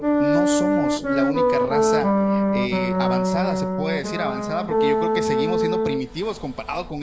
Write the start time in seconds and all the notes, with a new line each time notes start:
0.00 D4
1.02 C#4
1.32 B3
1.69 A3
2.01 G3
2.70 F#3
4.02 G#3
4.68 A3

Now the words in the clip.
no somos la única raza eh, avanzada, se puede decir avanzada, porque yo creo que seguimos siendo primitivos comparado con